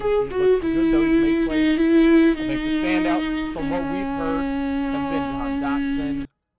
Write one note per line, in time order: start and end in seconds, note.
0.00 0.28 G#4
0.31 0.60 F#4
0.62 1.50 E4
1.50 1.77 D#4
1.77 2.35 E4
2.35 3.54 D#4
3.59 6.25 C#4